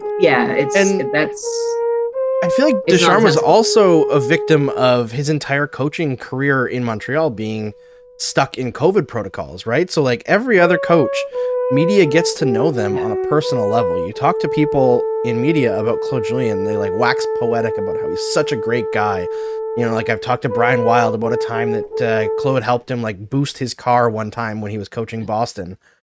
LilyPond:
\new Staff \with { instrumentName = "horn" } { \time 4/4 \tempo 4 = 85 gis'2 ais'4 c''4 | ais'4 gis'2 b'4~ | b'1~ | b'2. cis''4 |
b'4 a'8 g'8 fis'4 b'4 | a'1~ | a'1~ | a'4 b'4 a'8 gis'8 a'4 | }